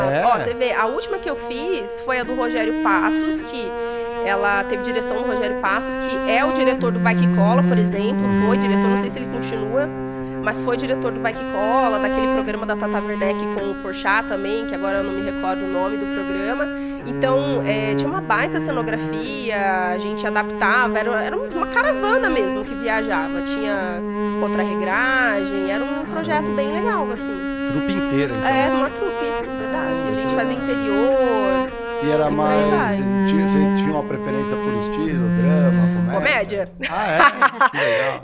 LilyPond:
\new Staff \with { instrumentName = "cello" } { \time 4/4 \tempo 4 = 53 ais2 dis'4 ais4 | b4 c'4 f4 g4 | c2 c'4 gis4 | cis'2. cis4 |
dis4 gis2 c'4 | cis'4 gis4 cis'4 gis4 | cis'4 c'8 ais8 c'4 cis'8 c'8 | ais8 gis8 g4 gis4 f4 | }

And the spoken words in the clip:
É? Ó, você vê, a última que eu fiz foi a do Rogério Passos, que ela teve direção do Rogério Passos, que é o diretor do Vai Que Cola, por exemplo. Uhum. Foi diretor, não sei se ele continua, mas foi diretor do Vai Que Cola, daquele programa da Tata Werneck com o Porchat também, que agora eu não me recordo o nome do programa. Então, é, tinha uma baita cenografia, a gente adaptava, era, era uma caravana mesmo que viajava. Tinha contra-regragem, era um Caramba. projeto bem legal, assim. Trupe inteira, então. É, uma trupe, verdade. Caramba, a gente fazia interior. E era E mais. Você tinha uma preferência por estilo, drama, comédia? Comédia. Ah, é?